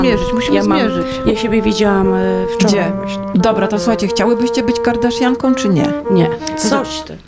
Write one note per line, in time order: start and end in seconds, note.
0.00 0.67 B3
0.67 1.33 C4
1.33 2.00 A3
2.01 2.69 A#3
2.69 3.36 G3
3.37 3.71 A3
3.73 4.05 F3
4.05 5.40 A#3
5.41 5.74 C4
5.75 6.03 D4
6.03 6.37 A#3
6.39 7.06 D#4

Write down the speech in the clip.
zmierzyć, musimy ja mam. zmierzyć. Ja siebie widziałam e, wczoraj Gdzie? właśnie. Dobra, to słuchajcie, chciałybyście być Kardashianką, czy nie? Nie, coś ty.